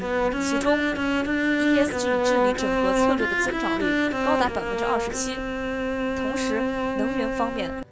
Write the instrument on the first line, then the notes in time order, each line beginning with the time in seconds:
cello
0.00 B3
0.32 C#4
0.64 D4
0.96 C#4
1.25 D4
1.91 B3
2.57 C4
3.18 F4
3.51 E4
3.80 D4
4.11 C4
4.47 A#3
5.12 C4